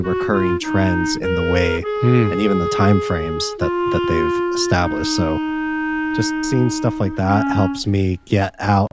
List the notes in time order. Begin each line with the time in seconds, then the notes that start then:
0.00 F#4
0.29 F4
0.60 D#4
1.19 A#4
1.81 G#4
3.58 F4
4.78 D#4
7.19 C#4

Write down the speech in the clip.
recurring trends in the way hmm. and even the time frames that that they've established so just seeing stuff like that helps me get out